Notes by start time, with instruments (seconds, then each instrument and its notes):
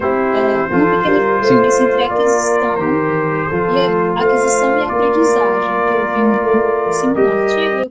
0.00 tuba C4, trombone E4, horn G4, trumpet C5
0.70 tuba F3, trombone F4, horn A4
1.06 tuba G3, horn A#4
1.40 tuba A3, horn C5
2.08 tuba A#3, horn A#4, trumpet D5
2.75 tuba D#3, trombone G4, trumpet C5
3.47 tuba F3, trombone F4, horn A4
4.17 tuba A3, horn C5, trumpet F5
4.88 tuba A#3, horn A#4, trumpet D5
6.42 tuba A3
7.15 tuba G3, trombone G4, trumpet D#5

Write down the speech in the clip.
É uma pequena diferença entre aquisição e aquisição e aprendizagem, que eu vi um, um pouco por cima no artigo e eu